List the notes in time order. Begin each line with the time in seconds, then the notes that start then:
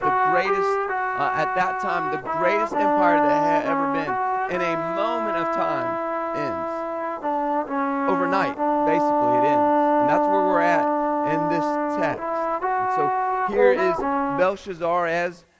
0.01 F#4
0.45 G4
0.89 F#4
2.26 E4
2.73 D4
3.63 C#4
4.07 F#4
4.52 E4
7.21 D4
7.67 C#4
8.56 D4
12.17 E4
12.61 F#4
13.55 B3
13.75 E4
14.00 C#4